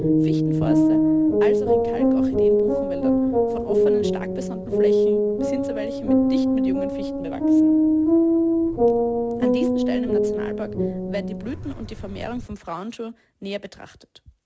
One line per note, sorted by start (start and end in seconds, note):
0.00 0.65 D#3
0.65 1.31 D#4
1.31 1.64 G#3
1.66 1.98 A#3
1.98 2.32 C4
2.33 2.67 G#3
2.67 3.01 C#4
3.01 3.32 C4
3.32 3.66 A#3
3.68 4.01 G#3
4.01 4.69 F#3
4.71 5.38 G#3
5.38 6.05 C#4
6.07 6.73 C4
6.73 7.39 C#4
7.39 8.05 D#4
8.05 8.73 E4
8.77 9.40 A#3
9.40 10.07 B3
10.07 10.74 G#3
10.76 11.44 F#3